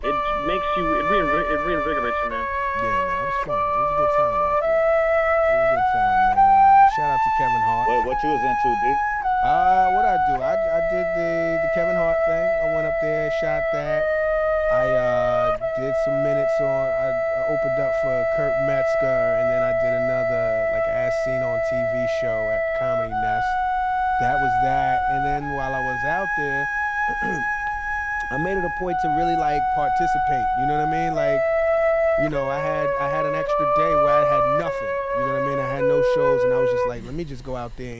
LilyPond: \new Staff \with { instrumentName = "flute" } { \time 4/4 \tempo 4 = 52 d''2 cis''4 d''4 | e''4 fis''8 g''8 a''4 gis''4 | fis''4 e''2. | dis''4. e''2~ e''8~ |
e''1 | fis''2 gis''2~ | gis''4 fis''2 e''4 | cis''4 d''4 cis''4 b'4 | }